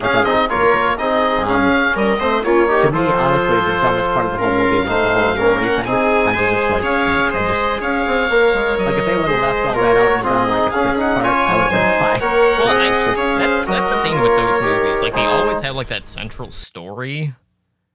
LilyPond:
<<
  \new Staff \with { instrumentName = "oboe" } { \time 4/4 \tempo 4 = 123 f''8 dis''8 cis''4 dis''4 f''4 | dis''4 cis''4 c''2~ | c''4 f''2~ f''8 fis''8 | gis''2 f''4 dis''4 |
f''2 dis''2 | cis''4 dis''4 f''8 fis''8 gis''4~ | gis''4 fis''2 f''4 | dis''4 cis''2 c''4 | }
  \new Staff \with { instrumentName = "viola" } { \time 4/4 gis'4 ais'4 gis'2 | ais'8 c''8 f'8 g'8 a'2~ | a'4 ais'4 c''4 ais'4 | gis'4 c''4 cis''4 c''4 |
cis''2. c''4 | ais'4 gis'2 cis''4 | c''4 cis''4 dis''4 cis''8 c''8 | ais'2. gis'4 | }
  \new Staff \with { instrumentName = "trombone" } { \time 4/4 cis'8 dis'8 f'4 dis'4 cis'4~ | cis'8 c'8 cis'8 dis'8 f'2~ | f'2 dis'4 cis'4 | dis'4 gis'2.~ |
gis'4 ais'2 gis'4 | f'8 fis'8 f'8 dis'8 cis'8 dis'8 f'4 | dis'4 ais'4 gis'2 | fis'4 f'4 g'4 dis'4 | }
  \new Staff \with { instrumentName = "bassoon" } { \time 4/4 cis'8 c'8 ais4 c'4 cis'4 | g8 a8 ais4 f2~ | f4 cis'4 a4 ais4 | c'4 gis4 cis'4 gis4 |
cis'8 c'8 ais8 gis8 fis4 gis4 | ais4 c'4 cis'4. f8 | fis8 gis8 ais4 c'4 cis'4 | fis8 gis8 ais4 dis4 gis4 | }
>>